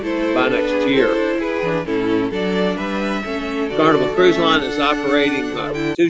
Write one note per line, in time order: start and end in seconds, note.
0.00 0.46 A3
0.00 0.47 E4
0.00 0.70 A4
0.00 0.49 C5
0.47 0.92 B3
0.47 0.93 D4
0.47 0.95 B4
0.70 0.91 G#4
0.91 1.03 C4
0.91 1.63 E4
0.91 1.37 A4
0.91 1.40 C5
1.05 1.14 C#4
1.14 1.37 D4
1.38 1.61 E4
1.38 1.84 G#4
1.38 1.85 B4
1.62 1.85 E3
1.62 1.85 D4
1.85 2.30 A2
1.85 2.31 C#4
1.85 2.30 E4
1.85 2.31 A4
2.30 2.76 F#3
2.30 3.23 D4
2.30 2.76 A4
2.30 2.77 D5
2.76 3.23 G3
2.76 3.22 B4
2.76 3.69 E5
3.23 3.70 A3
3.23 3.69 C#4
3.23 5.95 A4
3.69 4.13 D3
3.69 4.15 F#4
3.69 4.15 D5
4.13 4.58 A3
4.13 4.61 C#4
4.13 4.58 E5
4.58 5.51 D4
4.58 5.74 D4
4.58 5.73 F#5
5.53 5.95 D3
5.73 5.95 E4
5.73 5.95 G5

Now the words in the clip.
by next year. Carnival Cruise Line is operating uh, two